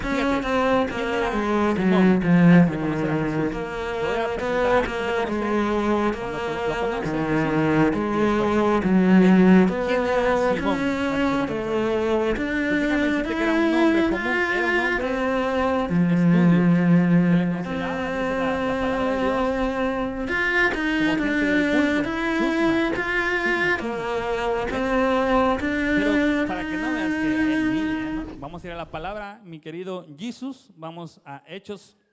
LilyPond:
\new Staff \with { instrumentName = "cello" } { \time 4/4 \tempo 4 = 68 cis'8 c'8 ais8 gis8 fis8 f8 dis4 | ais4 b8 ais8 gis4 ais4 | dis4 gis4 fis4 b4 | cis'4 a4 d'4 e'4 |
f'4 c'4 f2 | c'2. f'8 dis'8 | d'4 e'4 f'4 ais4 | c'4 d'4 dis'2 | }